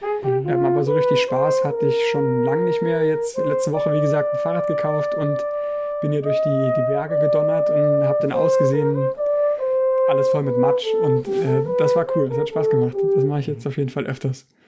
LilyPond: \new Staff \with { instrumentName = "horn" } { \time 4/4 \tempo 4 = 144 gis'8 g'8 f'4 b'4 c''4 | ais'1 | c''4 d''2.~ | d''2. dis''4~ |
dis''4 d''2. | c''4 ais'8 c''8 d''4 c''4~ | c''4 b'4 a'4 g'8 a'8 | b'4 c''8 ais'8 a'4 g'4 | }